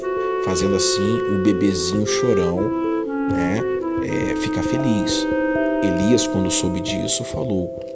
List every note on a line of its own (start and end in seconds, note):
0.00 2.03 F#4
2.03 2.54 G4
2.54 3.05 E4
3.05 3.55 C#4
3.55 3.80 F#4
3.80 4.05 E4
4.06 7.10 D#4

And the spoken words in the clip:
fazendo assim o bebezinho chorão né, é, ficar feliz. Elias, quando soube disso, falou: